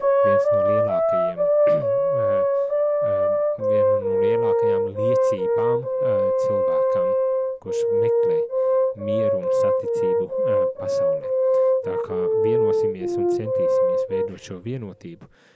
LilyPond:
\new Staff \with { instrumentName = "horn" } { \time 4/4 \tempo 4 = 134 cis''4 d''4 e''4 d''4 | cis''2 d''2 | c''4 ais'2 c''4 | ais'4 c''2.~ |
c''4 ais'2 c''4 | cis''4 c''4 ais'4 c''4 | cis''4 c''4. ais'8 a'4~ | a'4 f'4 c''4. ais'8 | }